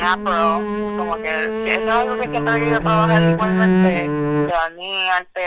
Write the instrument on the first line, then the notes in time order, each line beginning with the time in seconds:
cello
0.00 G#3
1.12 A3
2.24 D3
2.81 E3
3.40 F#3
3.93 D3